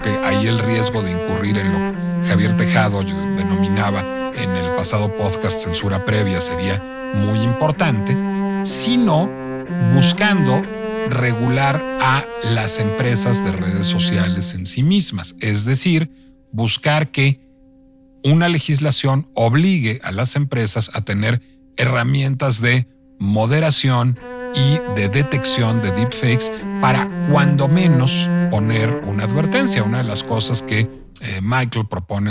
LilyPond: \new Staff \with { instrumentName = "cello" } { \time 4/4 \tempo 4 = 62 c'8 b8 a8 g8 f4 g4 | c'8 b8 a4 b4 c'4 | g4 c4 f8 g8 a8 ais8 | c'8 ais8 a8 g8 f4 c'4~ |
c'1~ | c'1~ | c'4 b4 c'8 b8 a8 g8 | f8 e8 f8 d8 g4 c4 | }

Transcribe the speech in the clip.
que hay el riesgo de incurrir en lo que Javier Tejado denominaba en el pasado podcast censura previa sería muy importante, sino buscando regular a las empresas de redes sociales en sí mismas, es decir, buscar que una legislación obligue a las empresas a tener herramientas de moderación y de detección de deepfakes para cuando menos poner una advertencia. Una de las cosas que eh, Michael propone